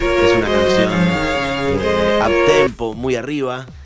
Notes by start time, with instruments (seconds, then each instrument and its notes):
0.00 cello A#3, viola F4, violin A#4 C#5
0.43 cello G#3, viola F#4, violin C5 D#5
0.68 cello F#3
0.87 cello F3, viola G#4, violin C#5 F5
1.12 cello D#3
1.35 cello C#3
1.77 cello G#3, violin C5 D#5
2.25 cello A#3, viola F4, violin A#4 C#5
2.47 viola F#4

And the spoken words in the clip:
Es una canción eh, up tempo, muy arriba